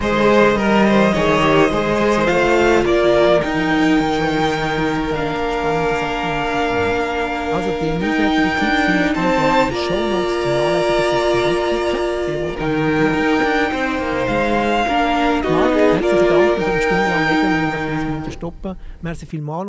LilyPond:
<<
  \new Staff \with { instrumentName = "violin" } { \time 4/4 \tempo 4 = 105 dis''1 | f''4 d''4 g''2~ | g''4 f''2.~ | f''2 g''2 |
a''4 ais''2.~ | ais''2 g''2~ | g''4 f''2 dis''4 | d''4 g''2. | }
  \new Staff \with { instrumentName = "violin" } { \time 4/4 c''4 ais'8 c''8 cis''4 c''4~ | c''4 ais'2.~ | ais'1~ | ais'1 |
c''4 d''2.~ | d''2 ais'2 | c''2 ais'4 fis'8 gis'8 | ais'1 | }
  \new Staff \with { instrumentName = "viola" } { \time 4/4 gis'4 ais'4 gis'8 g'8 gis'4 | f'2 dis'2~ | dis'4 d'2.~ | d'2 dis'2~ |
dis'4 f'2.~ | f'2 dis'2~ | dis'2 d'4 dis'4 | f'4 dis'2. | }
  \new Staff \with { instrumentName = "cello" } { \time 4/4 gis4 g4 dis4 gis4 | a4 ais4 dis'4 dis4~ | dis4 ais2.~ | ais2 dis'4 d'4 |
c'4 ais2.~ | ais2 dis4 dis'8 d'8 | c'8 ais8 gis4 ais4 b4 | ais4 dis'2 dis4 | }
>>